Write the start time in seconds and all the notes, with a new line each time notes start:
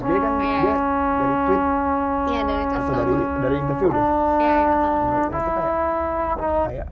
0.00 C#4
3.91 D4
5.31 E4
6.38 D#4